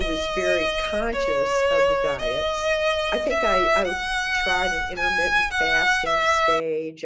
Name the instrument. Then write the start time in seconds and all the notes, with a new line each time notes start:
violin
0.00 D#5
1.12 C#5
2.19 D#5
3.30 E5
3.84 F#5
4.96 G#5
5.50 F#5
6.05 E5